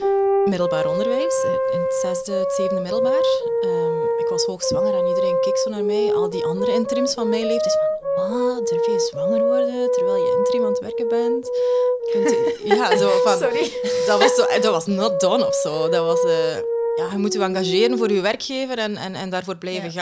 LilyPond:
\new Staff \with { instrumentName = "horn" } { \time 4/4 \tempo 4 = 105 g'4 c''2. | cis''4 c''4 ais'2 | c''2 gis'4 ais'8 b'8 | cis''8 ais'8 dis''4 cis''8 b'8 ais'4 |
cis''4 b'2 ais'4 | b'4 ais'4 gis'8 b'4 ais'8 | b'2 cis''4. b'8~ | b'4 ais'4 fis'2 | }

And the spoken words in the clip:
middelbaar onderwijs, eh, in het zesde, het zevende middelbaar. Ehm, ik was hoogzwanger en iedereen keek zo naar mij. Al die andere interims van mijn leeftijd van, wat, durf je zwanger worden terwijl je interim aan het werken bent? Ja, zo van... Sorry. Dat was, zo, dat was not done of zo. Dat was... eh, ja, je moet je engageren voor je werkgever en, en, en daarvoor blijven Ja.